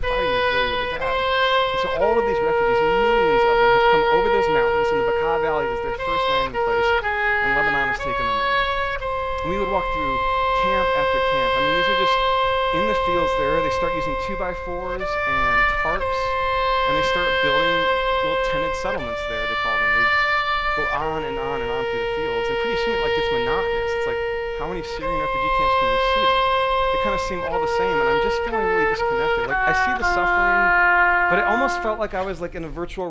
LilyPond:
\new Staff \with { instrumentName = "oboe" } { \time 4/4 \tempo 4 = 60 b'4 c''4 ais'2~ | ais'2 c''8 ais'8 gis'4 | cis''4 c''2.~ | c''2. d''4 |
c''2. d''4~ | d''4 ais'2.~ | ais'4 c''2~ c''8 ais'8~ | ais'8 a'8 ais'8 fis'8 f'2 | }